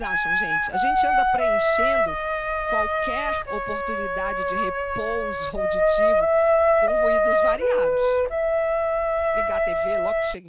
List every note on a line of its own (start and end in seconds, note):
0.01 0.70 G#5
0.71 1.38 F#5
1.38 2.06 E5
2.06 3.44 D#5
3.45 5.52 C#5
5.54 6.20 D#5
6.20 6.87 E5
6.87 7.55 D#5
7.59 8.28 B4
8.29 10.34 E5